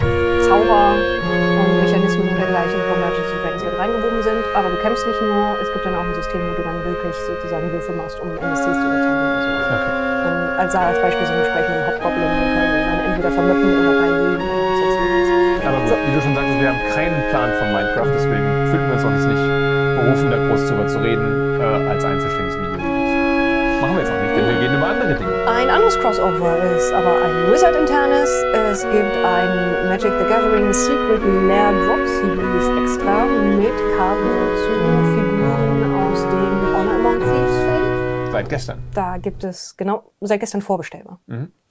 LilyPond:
<<
  \new Staff \with { instrumentName = "oboe" } { \time 4/4 \tempo 4 = 50 cis''2 dis''2~ | dis''2. f''4~ | f''4 fis''4 gis''4 f''4 | ais''4 gis''4. fis''8 f''4~ |
f''2 e''4 gis''4 | fis''4 e''4 dis''4. e''8 | fis''4 e''8 dis''8 cis''4 dis''8 cis''8 | b'2 ais'4 b'4 | }
  \new Staff \with { instrumentName = "clarinet" } { \time 4/4 ais'8 c''8 cis''2 c''4~ | c''2. cis''4~ | cis''2 dis''4 cis''4~ | cis''2 c''4 gis'4~ |
gis'2. cis''4~ | cis''4 ais'4 b'2 | cis''4 b'4 fis'2 | gis'2~ gis'8 fis'4. | }
  \new Staff \with { instrumentName = "viola" } { \time 4/4 f'4 gis'4 ais'4 gis'4~ | gis'1~ | gis'4 ais'4 dis'4 gis'4 | fis'8 f'8 dis'8 cis'8 dis'4 cis'4~ |
cis'2. e'4 | cis'4 fis'2.~ | fis'4 b4 cis'4 b8 cis'8 | dis'4 cis'4. dis'16 e'16 dis'4 | }
  \new Staff \with { instrumentName = "double bass" } { \time 4/4 ais4 f4 fis4 gis4~ | gis2. cis'4 | c'4 ais4 c'4 cis'4 | fis4 gis2 cis4~ |
cis2. cis'4 | ais4 fis4 b2 | ais4 gis4 ais4 b8 ais8 | gis8 fis8 e8 cis8 fis4 b,4 | }
>>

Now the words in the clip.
Zauber und Mechanismen und dergleichen von Dungeons and Dragons mit reingewoben sind. Aber du kämpfst nicht nur, es gibt dann auch ein System, wo du dann wirklich sozusagen Würfe machst, um NSCs zu überzeugen oder sowas. Okay. Man als, als Beispiel so ein Gespräch mit dem Hobgoblin, den kann man, man entweder vermöppen oder reinlegen oder sonst irgendwas. Aber gut, So. wie du schon sagtest, wir haben keinen Plan von Minecraft, deswegen fühlten wir uns auch jetzt nicht berufen, da groß drüber zu reden, äh, als einzelstehendes Video. Und das machen wir jetzt auch nicht, denn Ja. wir reden über andere Dinge. Ein anderes Crossover ist aber ein Wizard-internes. Es gibt ein Magic the Gathering Secret Lair Drop Series extra mit Karten zu Figuren aus dem Honor Among Thieves Film. Seit gestern. Da gibt es genau seit gestern vorbestellbar.